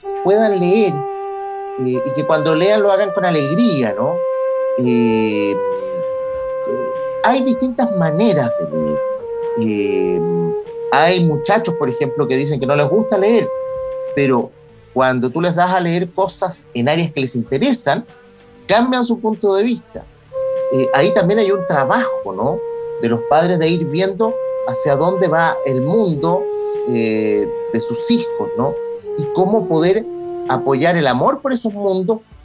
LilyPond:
\new Staff \with { instrumentName = "horn" } { \time 4/4 \tempo 4 = 62 g'2 c''4 d''4 | c''4 a'8 b'8 c''2 | d''4 c''8 ais'8 gis'4 ais'4~ | ais'4 c''2 ais'4~ |
ais'1~ | ais'4 c''4 cis''8 c''8 ais'4~ | ais'4 c''2 gis'4 | ais'2 gis'8 fis'8 f'4 | }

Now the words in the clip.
puedan leer y que cuando lean lo hagan con alegría, ¿no? Hay distintas maneras de leer. Eh, hay muchachos, por ejemplo, que dicen que no les gusta leer, pero cuando tú les das a leer cosas en áreas que les interesan, cambian su punto de vista. Eh, ahí también hay un trabajo, ¿no? De los padres de ir viendo hacia dónde va el mundo eh, de sus hijos, ¿no? Y cómo poder apoyar el amor por esos mundos